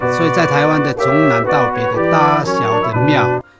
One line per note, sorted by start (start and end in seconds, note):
0.00 0.49 B2
0.00 0.96 F#4
0.00 0.96 B4
0.00 0.97 D5
0.52 0.96 B3
0.96 1.45 A#3
0.96 1.45 G4
0.96 1.41 C#5
0.96 1.47 E5
1.41 1.94 B3
1.41 1.93 F#4
1.41 2.39 B4
1.41 1.71 D5
1.73 1.96 C#5
1.95 2.44 E3
1.95 2.20 G4
1.95 2.45 D5
2.20 2.44 E4
2.42 2.93 F#3
2.42 2.68 C#4
2.42 2.91 A#4
2.42 2.91 C#5
2.70 2.82 D4
2.82 2.93 E4
2.91 3.41 B2
2.91 3.41 D4
2.91 3.41 F#4
2.91 3.40 B4